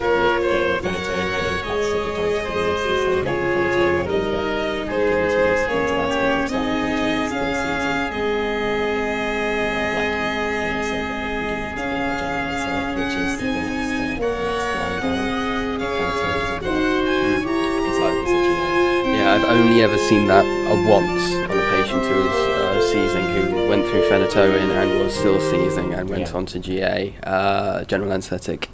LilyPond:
<<
  \new Staff \with { instrumentName = "violin" } { \time 4/4 \tempo 4 = 74 cis''4 fis''4 dis''2 | cis''4 dis''4 c''4 cis''4 | dis''4 f''4 dis''2~ | dis''2~ dis''8 f''4. |
fis''8 gis''4 fis''2 f''8~ | f''8 fis''8 gis''8 ais''4 gis''4 g''8~ | g''8 gis''8 a''4. g''8 e''4 | f''4 d''4 dis''4 c''4 | }
  \new Staff \with { instrumentName = "oboe" } { \time 4/4 ais'8 c''8 cis''2 c''4 | gis'4 ais'4 gis'4. g'8 | gis'1~ | gis'1~ |
gis'4. cis''4 dis''4 cis''8~ | cis''8 c''4 cis''8 c''2~ | c''2 d''16 c''16 d''8 c''4~ | c''4 ais'2. | }
  \new Staff \with { instrumentName = "viola" } { \time 4/4 f'4 ais'4 gis'4. fis'8 | f'4 dis'2 cis'4 | dis'4 cis'4 c'2~ | c'2~ c'8 cis'4.~ |
cis'8 dis'4 ais'4 gis'4.~ | gis'8 fis'4 g'4 f'4 e'8~ | e'8 f'2 ais'8 g'4 | f'2 dis'8 f'8 g'4 | }
  \new Staff \with { instrumentName = "tuba" } { \time 4/4 ais4 fis4 gis2 | cis4 g4 gis4 ais4 | c'4 cis'4 gis2~ | gis2~ gis8 cis'4.~ |
cis'8 c'4 ais4 c'4 cis'8~ | cis'8 dis'4 e'4 f'4 c'8 | ais8 gis8 g8 f4 g8 c'8 ais8 | a8 f8 ais8 a8 g4 dis4 | }
>>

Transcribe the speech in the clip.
you're getting the phenytoin ready, that's a good time to call the anaesthetist. Say, I'm getting the phenytoin ready, but I've given two doses of benzodiazepines. I'm starting phenytoin. They're still seizing. Uh, it, you know, I'd like you here so that if we do need to give a general anaesthetic, which is the next uh, next line down, if phenytoin Mm. doesn't work, Mm. is I- a is a GA. Yeah, I've only ever seen that uh, once on a patient who was uh, seizing, who went through phenytoin and was still seizing and went Yeah. on to GA, uh, general anaesthetic.